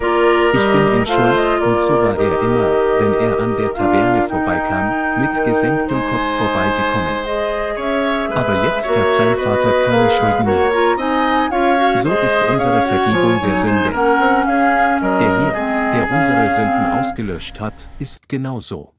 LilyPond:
<<
  \new Staff \with { instrumentName = "flute" } { \time 4/4 \tempo 4 = 112 d''4 dis''4 f''8 dis''8 d''4 | dis''2. f''4 | g''2. gis''4~ | gis''4. dis''4 e''4.~ |
e''4. dis''4 f''4 fis''8 | ais''8 gis''4 f''4 dis''4 f''8 | fis''8 gis''4. fis''4 f''4 | dis''2 f''2 | }
  \new Staff \with { instrumentName = "oboe" } { \time 4/4 ais'2 c''4 ais'4~ | ais'1~ | ais'2. c''4~ | c''2~ c''8 cis''4 b'8~ |
b'8 cis''4 b'2 cis''8~ | cis''8 dis''4 cis''4 c''4 cis''8~ | cis''4. c''8 ais'4 gis'4 | ais'4 gis'2. | }
  \new Staff \with { instrumentName = "clarinet" } { \time 4/4 f'4 g'4 f'2 | g'2. f'4 | dis'1~ | dis'4. gis'2~ gis'8~ |
gis'8 fis'2 gis'4 fis'8 | f'8 dis'4 f'8 fis'8 gis'4. | fis'8 f'8 dis'4 cis'2~ | cis'4 c'4 cis'4 c'4 | }
  \new Staff \with { instrumentName = "bassoon" } { \time 4/4 ais4 g4 a4 ais4 | dis2. d'4 | dis'2 dis4 gis4~ | gis2~ gis8 cis'4 gis8~ |
gis8 ais4 b4 ais8 gis8 ais8~ | ais8 c'4 cis'4 gis4 cis'8~ | cis'8 f8 fis8 gis8 ais8 c'8 cis'4 | fis4 gis4 cis2 | }
>>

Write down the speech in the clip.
Ich bin in Schuld, und so war er immer, wenn er an der Taverne vorbeikam, mit gesenktem Kopf vorbeigekommen. Aber jetzt hat sein Vater keine Schulden mehr. So ist unsere Vergebung der Sünde. Der Herr, der unsere Sünden ausgelöscht hat, ist genauso.